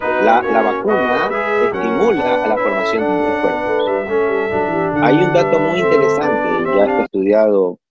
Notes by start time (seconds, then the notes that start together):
0.00 B3 D#4 F#4 B4
0.41 A#3 C#4 C#5
0.82 B3 B4 D#5
0.89 F#4
1.10 A#3
1.28 G#3 G#4 E5
1.71 F#3 C#4 A#4 F#5
2.15 B3 D4 B4
2.56 C#4 E4 E5
2.77 A4
2.98 D4 F#5
3.23 C#4
3.42 B3 B4
3.66 A3
3.86 G3 E5
4.07 A3 C#4 A4
4.27 G3
4.50 F#3 D4
4.67 E3 G4
4.92 D3 A4 F#5
5.13 F#4
5.34 G3 B4 E5
5.76 A3 C4 A4
6.22 B3 D4 D5
6.45 G4
6.63 C4 E5
6.85 D4 F5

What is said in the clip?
la vacuna estimula a la formación de anticuerpos. Hay un dato muy interesante, y ya está estudiado